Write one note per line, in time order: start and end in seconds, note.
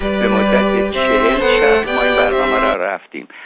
0.00 0.93 G3
0.00 1.37 G4
0.00 0.91 B4
0.00 0.94 D5
0.92 1.39 C4
0.92 1.85 C5
0.92 1.39 E5
1.39 1.59 B3
1.39 1.84 A4
1.39 1.86 F#5
1.59 1.82 A3
1.84 2.30 B3
1.84 2.74 G4
1.84 2.30 D5
1.84 2.31 G5
2.30 2.74 C4
2.30 2.74 C5
2.30 2.74 E5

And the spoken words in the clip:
به مدت چهل شب ما این برنامه رو رفتیم